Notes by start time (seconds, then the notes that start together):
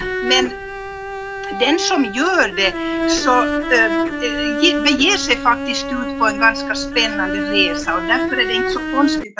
0.00 F#4
0.46 G4
2.51 F4
2.72 E4
3.20 D4
3.62 E4
4.08 D4
5.01 C#4
6.92 D4
7.85 E4
8.28 F#4
8.75 D#4